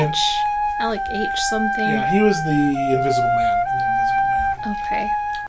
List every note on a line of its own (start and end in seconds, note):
0.00 0.91 G#5
0.94 2.74 G5
2.74 3.64 F5
3.64 4.55 G5
4.57 5.47 G#5